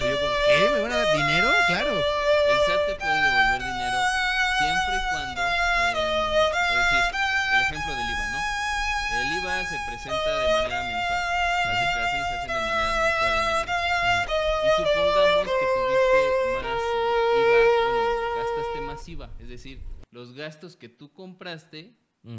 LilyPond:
\new Staff \with { instrumentName = "violin" } { \time 4/4 \tempo 4 = 101 d''4. dis''8 f''4 d''4~ | d''4 g''4 fis''2~ | fis''4 f''4 dis''4 f''4 | g''4 gis''2.~ |
gis''4 dis''4 f''2~ | f''4 e''2 f''4 | dis''4 d''4 c''2 | ais'1 | }